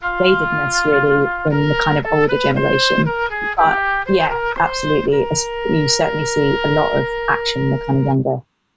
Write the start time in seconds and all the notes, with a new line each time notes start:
0.01 F4
1.50 A#4
2.03 A4
2.28 B4
2.55 C5
3.05 A#4
3.30 G#4
3.58 G4
4.05 C5
4.29 A#4
4.56 C5
5.12 A#4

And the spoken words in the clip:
jadedness, really, in the kind of older generation. But yeah, absolutely. You certainly see a lot of action in the kind of younger